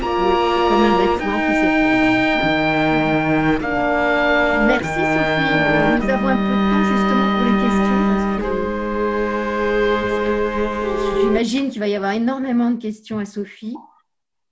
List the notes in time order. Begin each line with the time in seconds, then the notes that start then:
0.00 A#3 F4 D5 A#5
1.19 D#4 A#4 G5
2.42 D#3
3.60 A#3 D4 F5
4.83 D#3 D#4 G5
5.42 D4
5.99 G3 D#4 D#5
8.39 G#3 G#4 C5
10.81 G4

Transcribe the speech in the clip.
Oui, c'est comme un vêtement qui s'effondre. Oui, oui, c'est vrai. Merci Sophie. nous avons un peu de temps justement pour les questions parce que j'imagine qu'il va y avoir énormément de questions à Sophie.